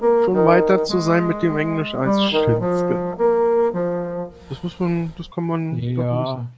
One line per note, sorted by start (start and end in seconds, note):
0.00 0.29 A#3
0.33 0.88 D#3
0.88 2.02 G#3
2.04 2.31 G3
2.31 2.59 D#3
2.59 3.16 F3
3.17 3.72 A#3
3.72 4.30 F3